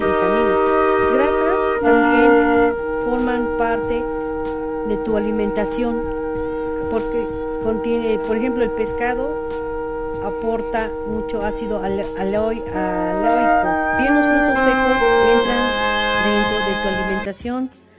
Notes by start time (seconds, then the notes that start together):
0.00 D#4 G4 A#4 D#5
1.81 A#3 D4 F5
2.72 D#3 D#4 G5
12.72 D#4
13.21 F5
13.64 G5
14.06 D4
14.54 C4 C5
14.99 A#3
15.42 G#3 G#5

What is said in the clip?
y vitaminas. Las grasas también forman parte de tu alimentación, porque contiene, por ejemplo, el pescado aporta mucho ácido aleoico. Bien, los frutos secos entran dentro de tu alimentación